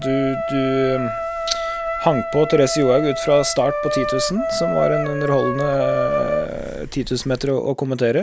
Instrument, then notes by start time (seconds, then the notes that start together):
flute
0.00 E5
3.59 D5
4.35 E5
5.03 C#5
5.77 D5